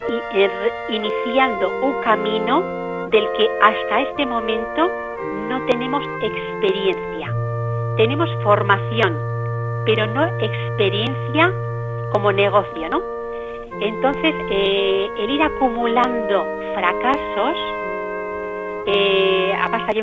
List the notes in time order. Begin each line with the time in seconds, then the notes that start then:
0.00 A#3 A#4 D5 F5
1.03 A3 F4 C5
1.56 G3 A#4
2.06 F3 C4 A4
2.61 A#4
3.10 A3 F4 C5 D#5
4.14 A#3 A#4 D5
5.16 D#3 G4 C5
6.20 F3 F4 A4
7.24 A#2 A#4 D5
12.70 A#3
13.70 F3 A4 C5
14.73 A#3 A#4 C#5
15.27 G#3
15.76 G3 D#4 D#5
16.78 G#3 G#4 C5
17.81 F#3
18.85 F3 F4 C#5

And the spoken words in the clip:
er, iniciando un camino del que hasta este momento no tenemos experiencia. Tenemos formación, pero no experiencia como negocio, ¿no? Entonces, eh, el ir acumulando fracasos, eh, hay